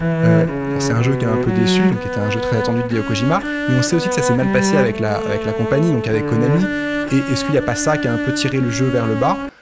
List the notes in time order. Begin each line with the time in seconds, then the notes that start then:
0.00 E3
0.48 C#3
0.98 B2
1.46 F#3
1.93 B3
2.91 C#4
3.41 D4
3.90 B3
4.41 G3
4.86 A3
6.11 D3
6.60 D4
7.08 C#4
7.58 D4
8.54 C#4